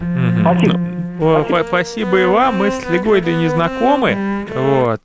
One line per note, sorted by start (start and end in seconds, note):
0.00 1.20 F3
1.20 2.01 A#3
2.01 2.41 B3
2.45 2.83 C4
2.83 3.03 B3
3.07 3.23 A3
3.23 3.64 B3
3.64 4.04 C4
4.07 4.47 G3
4.48 4.86 A3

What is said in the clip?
Угу. Спасибо. Ну, спасибо. Спасибо и вам. Мы с Легойдой не знакомы. Вот.